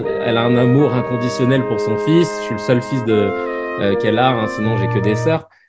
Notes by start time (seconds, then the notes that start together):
0.00 G3 A#3 A#4 D#5
0.78 D#4 C#5
1.54 G#3 G#4 C5
3.08 A3 C4 F4 F5
3.46 D#5
3.82 A#3 D5
4.24 C4
4.61 A#2 D4 A#4
5.00 D#4